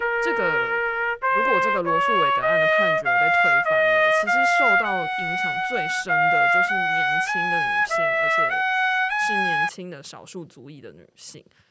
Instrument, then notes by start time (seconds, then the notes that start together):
trumpet
0.00 A#4
1.21 C5
1.84 C#5
2.41 D#5
3.04 F5
3.64 D#5
4.26 F5
4.84 F#5
6.08 F5
6.68 F#5
7.26 G#5
7.89 E5
8.50 F#5
9.10 G#5